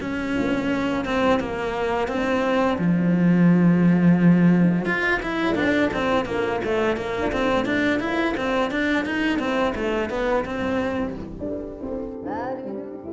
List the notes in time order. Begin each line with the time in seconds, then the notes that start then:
0.00 C#4
1.05 C4
1.39 A#3
2.07 C4
2.78 F3
4.85 F4
5.22 E4
5.54 D4
5.93 C4
6.25 A#3
6.64 A3
6.96 A#3
7.32 C4
7.65 D4
7.99 E4
8.37 C4
8.71 D4
9.05 D#4
9.39 C4
9.75 A3
10.09 B3
10.45 C4